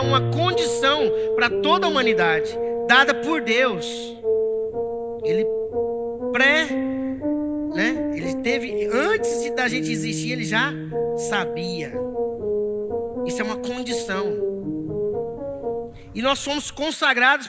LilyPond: \new Staff \with { instrumentName = "tuba" } { \time 4/4 \tempo 4 = 121 ais,4 ais4 a4 g4 | a4 ais2.~ | ais8 a4 ais4 a4 ais8~ | ais8 b4 c'4 d'4 dis'8 |
d'8 c'8 ais8 gis4 ais4 dis8~ | dis2 ais2 | b8 ais8 gis4 ais8 b4. | ais8 gis8 g8 dis8 gis8 ais8 cis'8 ais8 | }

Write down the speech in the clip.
uma condição para toda a humanidade, dada por Deus. Ele pré né? Ele teve, antes de, da gente existir, ele já sabia. Isso é uma condição. E nós somos consagrados